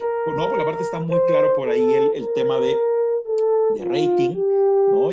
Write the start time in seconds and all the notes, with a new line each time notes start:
0.00 A#4
1.09 C5
1.63 A4
2.18 A#4
3.25 A4
3.79 F4
4.33 G4